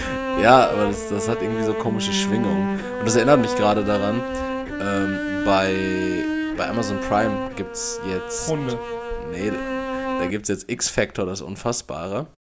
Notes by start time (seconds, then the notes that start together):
0.00 C4
0.46 A#3
0.92 A3
1.85 G3
2.80 B3
3.72 C4
4.69 D4
5.60 D#4
6.58 C4
7.51 A#3
9.39 C4